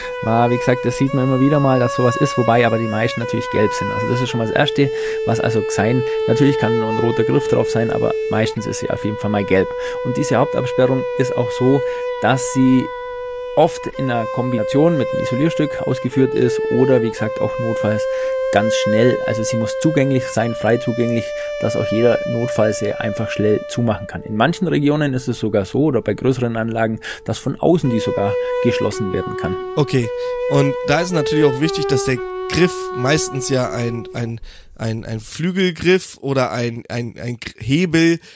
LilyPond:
\new Staff \with { instrumentName = "violin" } { \time 4/4 \tempo 4 = 56 b'4 cis''2 b'4 | a'1 | b'1~ | b'4 c''2 a'4 |
c''2. d''4~ | d''2~ d''8 a'4.~ | a'2 b'4 fis'4 | b'4 a'8 g'8 fis'2 | }